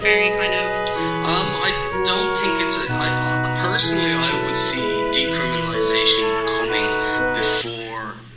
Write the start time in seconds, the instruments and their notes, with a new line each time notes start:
0.00 tuba G#3, saxophone G#4, oboe B4, trumpet D#5
0.46 tuba F#3
0.95 tuba E3, trumpet C#5
1.43 tuba C#3
1.90 tuba F#3, saxophone F#4, oboe A#4
2.40 saxophone E4
2.85 tuba B2, saxophone D#4, oboe F#4, trumpet B4
3.81 tuba E3, saxophone E4, oboe G#4
4.28 tuba F#3, oboe A4
4.73 tuba G#3, oboe B4
5.24 tuba E3
5.72 tuba A3, trumpet C#5
6.20 oboe A4
6.42 oboe G#4
6.66 saxophone D#4, oboe F#4, trumpet B4
7.18 tuba B3
7.37 tuba A3